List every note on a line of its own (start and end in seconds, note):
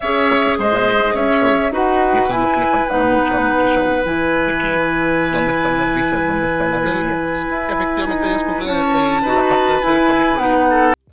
0.00 0.58 C#4
0.00 1.72 G#4
0.00 0.58 C#5
0.00 0.58 E5
0.58 1.14 G#3
0.58 1.14 C5
0.58 1.15 D#5
1.14 1.71 C#4
1.14 1.72 C#5
1.14 1.72 E5
1.71 2.28 D#4
1.71 2.29 F#4
1.71 8.64 B4
1.71 2.30 F#5
2.29 2.87 E4
2.29 2.89 E4
2.29 2.88 G#5
2.88 4.05 B3
2.88 4.03 D#4
2.88 4.03 F#5
4.03 7.49 E3
4.03 9.22 E4
4.03 8.66 G#5
7.49 8.05 E4
8.05 8.62 D#4
8.64 9.22 C#4
8.64 9.22 C#5
8.64 9.81 A5
9.22 9.81 D#4
9.22 9.82 F#4
9.22 10.66 B4
9.81 10.39 E4
9.81 10.38 E4
9.81 10.38 G#5
10.38 10.94 B3
10.38 10.94 D#4
10.38 10.94 F#5
10.70 10.94 A4